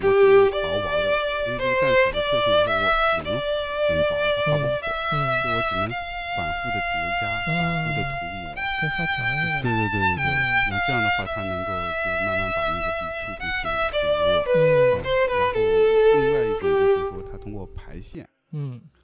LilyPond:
\new Staff \with { instrumentName = "violin" } { \time 4/4 \tempo 4 = 112 g'4 d''2 c''4 | d''4 e''4 d''2~ | d''4 e''2 f''4~ | f''1 |
g''2 a''4 g''4 | f''4 e''2.~ | e''4 fis''8 e''8 d''4 b'4 | c''8 b'8 a'2 g'4 | }